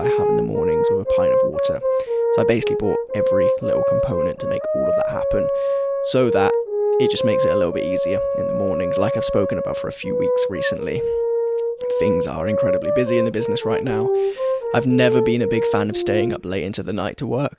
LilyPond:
\new Staff \with { instrumentName = "horn" } { \time 4/4 \tempo 4 = 117 gis'4 ais'4 c''4 cis''8 c''8 | ais'4 gis'8 ais'8 c''4 cis''4 | c''8 cis''8 dis''4 cis''2 | ais'4 gis'4 c''4 cis''4~ |
cis''2.~ cis''8 b'8~ | b'8 cis''8 ais'2 b'4 | cis''4 d''8 c''8 ais'8 a'8 g'4 | c''8 ais'8 a'4 ais'4 f'4 | }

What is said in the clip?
I have in the mornings with a pint of water. So I basically bought every little component to make all of that happen so that it just makes it a little bit easier in the mornings, like I've spoken about for a few weeks recently things are incredibly busy in the business right now. I've never been a big fan of staying up late into the night to work